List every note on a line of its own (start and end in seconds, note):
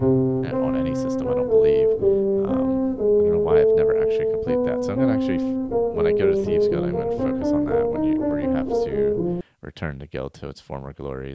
0.00 0.49 C3
0.51 1.24 C4
1.24 1.48 B3
1.48 1.98 A3
2.00 2.48 G3
2.48 2.97 C4
2.98 3.47 G#3
3.47 4.46 A3
4.46 4.95 B3
4.95 5.70 C4
5.71 5.94 A#3
5.94 6.19 G#3
6.20 6.44 G3
6.45 6.70 G#3
6.71 6.93 F3
6.93 7.17 A#3
7.18 7.41 C4
7.41 7.66 D4
7.69 7.94 A#3
7.94 8.18 D#4
8.20 8.41 D4
8.41 8.66 C4
8.70 8.91 A#3
8.91 9.16 G#3
9.17 9.41 F3